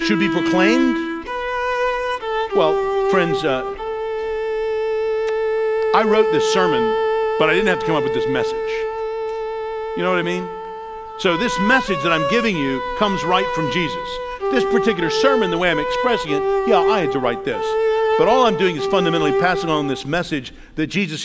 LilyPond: \new Staff \with { instrumentName = "violin" } { \time 4/4 \tempo 4 = 96 e'2 b'4. a'8 | g'2 a'2~ | a'1~ | a'1~ |
a'2 b'4 cis''4 | b'2. g'4 | a'4 b'4 g'2 | a'2 g'2 | }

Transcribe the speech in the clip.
should be proclaimed? Well, friends, uh, I wrote this sermon, but I didn't have to come up with this message. You know what I mean? So, this message that I'm giving you comes right from Jesus. This particular sermon, the way I'm expressing it, yeah, I had to write this. But all I'm doing is fundamentally passing on this message that Jesus